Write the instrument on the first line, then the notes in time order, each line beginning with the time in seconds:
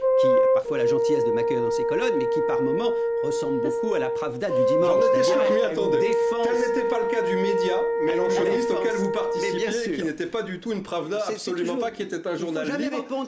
horn
0.00 C5
0.64 A#4
4.47 C5
5.74 A#4